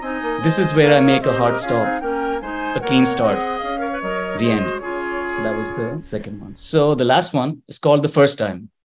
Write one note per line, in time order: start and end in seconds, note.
0.00 0.20 C4
0.00 0.40 D#4
0.00 0.80 D#5
0.00 0.82 G#5
0.22 0.40 A#3
0.40 0.80 G#3
0.40 0.79 C5
0.79 1.20 A#3
0.79 0.99 A#4
0.79 1.22 C#5
0.79 1.21 F5
1.02 1.22 G#4
1.20 1.60 C4
1.20 1.62 G4
1.20 1.42 C5
1.20 1.61 D#5
1.43 1.61 A#4
1.61 1.80 C#4
1.61 1.81 F4
1.61 2.01 G#4
1.61 2.00 F5
1.80 2.00 C4
1.80 2.00 D#4
2.00 2.41 A#3
2.00 2.40 C#4
2.00 2.41 A#4
2.00 2.40 G5
2.40 2.81 G#3
2.40 2.78 D#4
2.40 2.81 C5
2.40 2.79 G#5
2.78 3.19 A#3
2.78 3.18 A#4
2.78 3.21 C#5
2.78 3.58 F#5
3.19 3.59 C4
3.19 3.78 G#4
3.19 3.80 D#5
3.58 4.02 C#4
3.58 3.98 F5
3.78 3.88 A#4
3.78 4.40 C#5
3.92 4.02 B4
4.00 4.42 F#3
4.00 4.41 A#4
4.00 4.77 D#5
4.41 4.81 G#3
4.41 4.60 G#4
4.41 4.81 C5
4.60 4.80 F#4
4.77 6.01 C#3
4.77 6.01 F4
4.77 6.01 G#4
4.77 5.97 C#5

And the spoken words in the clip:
This is where I make a hard stop, a clean start, the end. So that was the second one. So the last one is called The First Time.